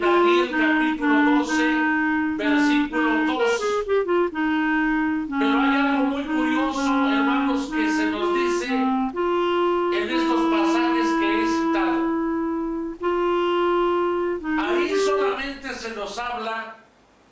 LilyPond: \new Staff \with { instrumentName = "clarinet" } { \time 4/4 \tempo 4 = 125 f'4 dis'4 d'4 dis'4~ | dis'4 d'4 dis'4 ais'8 gis'8 | g'8 f'8 dis'2 cis'4~ | cis'4 dis'4 cis'2 |
dis'4 f'4 c'4 f'4~ | f'4 e'2.~ | e'2. f'4~ | f'2 dis'8 f'8 g'4 | }